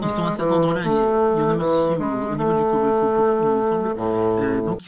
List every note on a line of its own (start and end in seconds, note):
0.00 0.37 G#3
0.37 0.76 E3
0.83 1.57 A3
1.57 1.97 E3
1.98 2.37 G#3
2.37 3.95 A3
3.96 4.75 A2